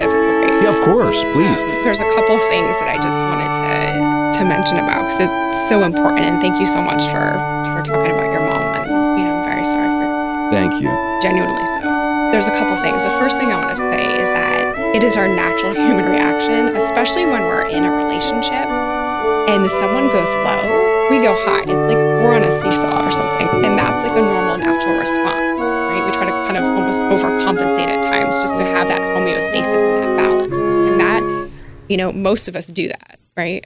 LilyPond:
<<
  \new Staff \with { instrumentName = "trumpet" } { \time 4/4 \tempo 4 = 61 a'4 e''2 fis''4~ | fis''8 g''4. fis''2 | e''4 fis''2 a''4 | fis''2 d''4 e''4 |
fis''4 e''4 fis''2 | e''2 d''4 fis''4~ | fis''4 gis''4 fis''2 | f''4 dis''2 cis''4 | }
  \new Staff \with { instrumentName = "viola" } { \time 4/4 e'4 b'4 cis''4 d''4 | a'1~ | a'1~ | a'8 b'8 cis''4 b'4 a'4~ |
a'2. d''4~ | d''4 cis''4 a'4 d''4~ | d''8 cis''8 b'4 cis''4 gis'4~ | gis'4 ais'4 gis'8 fis'8 f'4 | }
  \new Staff \with { instrumentName = "saxophone" } { \time 4/4 cis'4 e'4 a'2 | d'4 e'4 d'2 | cis'4 d'2 e'4 | d'4 cis'4 fis'4 e'4 |
d'4 cis'4 d'2 | b'4 a'8. g'16 fis'4 a'4 | d'4 e'2 dis'4 | cis'2 c'4 gis4 | }
  \new Staff \with { instrumentName = "tuba" } { \time 4/4 a4 gis4 a4 d4 | d'4 cis'4 d'4 d4 | a4 d'2 cis'4 | d'4 ais4 b4 cis'4 |
d'4 a4 d'8 cis'8 b8 a8 | g4 a4 d4 d'8 cis'8 | b8 a8 e'4 ais4 c'4 | cis'4 fis4 gis4 cis4 | }
>>